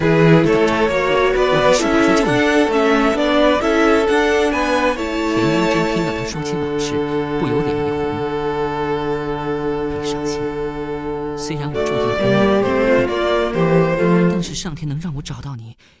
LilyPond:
<<
  \new Staff \with { instrumentName = "violin" } { \time 4/4 \tempo 4 = 133 b'4 cis''2 d''4 | e''4 fis''4 e''4 d''4 | e''4 fis''4 gis''4 a''4~ | a''2 fis''2~ |
fis''1~ | fis''1~ | fis''2 d''2 | c''4 d''4 c''2 | }
  \new Staff \with { instrumentName = "violin" } { \time 4/4 gis'4 a'4 cis''4 b'4 | a'2.~ a'8 b'8 | a'2 b'4 cis''4~ | cis''2 a'2~ |
a'1~ | a'1~ | a'2 fis'4 g'4~ | g'8 f'4. g'4 f'4 | }
  \new Staff \with { instrumentName = "viola" } { \time 4/4 e'2 fis'2 | e'4 d'4 cis'4 d'4 | e'4 d'2 e'4~ | e'2 d'2~ |
d'1~ | d'1~ | d'2 a4 ais4 | c'4 ais2 a4 | }
  \new Staff \with { instrumentName = "cello" } { \time 4/4 e4 a4 ais4 b4 | cis'4 d'4 a4 b4 | cis'4 d'4 b4 a4~ | a2 d2~ |
d1~ | d1~ | d2. g4 | a4 ais4 e4 f4 | }
>>